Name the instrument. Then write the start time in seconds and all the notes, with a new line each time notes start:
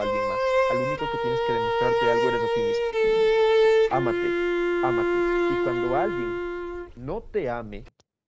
violin
0.00 C5
0.97 A#4
2.92 A4
3.91 F4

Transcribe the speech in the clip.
a alguien más. Al único que tienes que demostrarte algo eres a ti mismo. mismo Ámate, ámate. Y cuando alguien no te ame